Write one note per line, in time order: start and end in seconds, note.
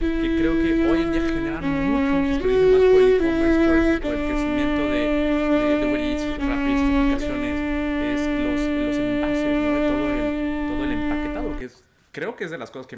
0.01 1.60 E4
1.60 2.40 C#4
2.40 3.19 F#4
3.19 3.99 E4
4.03 6.39 D4
6.39 7.19 C#4
7.19 11.59 D4